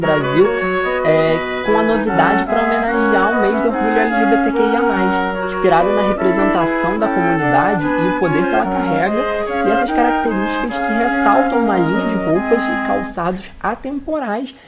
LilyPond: <<
  \new Staff \with { instrumentName = "flute" } { \time 4/4 \tempo 4 = 146 cis''2 dis''2 | gis''4 fis''4 e''4 cis''4 | dis''8 e''8 fis''4 f''4 fis''4~ | fis''4 cis''4 d''4 e''4 |
b'4 g''4 fis''4 gis''4~ | gis''4 fis''8 f''8 dis''4 f''4 | g''4 gis''4 f''2~ | f''4 dis''2. | }
  \new Staff \with { instrumentName = "oboe" } { \time 4/4 ais'8 b'8 cis''4. b'4.~ | b'4 a'4 gis'4 fis'4~ | fis'4 gis'2 ais'4~ | ais'2 b'4 a'4 |
gis'4 a'2 b'4 | cis''8 c''8 ais'4 c''4 cis''8 c''8 | ais'4 c''4 gis'2 | ais'2 gis'2 | }
  \new Staff \with { instrumentName = "clarinet" } { \time 4/4 fis'1 | e'8 dis'8 cis'4 b4 cis'4 | b8 cis'8 dis'4 cis'2~ | cis'4 fis'2 e'4~ |
e'2 d'2 | f'4 cis'4 gis'2 | dis'2 cis'2~ | cis'2 c'2 | }
  \new Staff \with { instrumentName = "bassoon" } { \time 4/4 fis8 gis8 ais8 fis8 b4 b,4 | e4 fis4 gis4 ais4 | b4 c'4 cis'4 ais4 | fis2 b4 cis'8 d'8 |
e'4 cis'4 d'4 b4 | cis'4 fis4 gis4 cis'4 | dis'4 gis4 cis4 cis'8 c'8 | ais8 gis8 fis4 gis2 | }
>>